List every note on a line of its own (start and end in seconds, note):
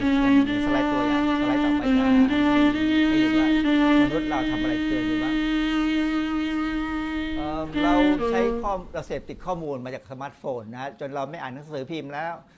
0.00 0.45 C#4
0.46 1.82 D4
1.82 2.27 C4
2.29 2.74 D4
2.74 3.64 D#4
3.64 4.09 D4
4.09 7.73 D#4
7.74 8.18 D4
8.18 8.63 A#3